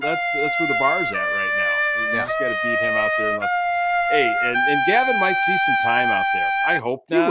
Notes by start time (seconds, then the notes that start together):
0.01 F5
1.13 D5
2.27 D#5
3.41 F5
4.53 G5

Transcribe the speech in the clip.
That's that's where the bar's at right now. You Yeah. just got to beat him out there and left. Hey, and and Gavin might see some time out there. I hope He not.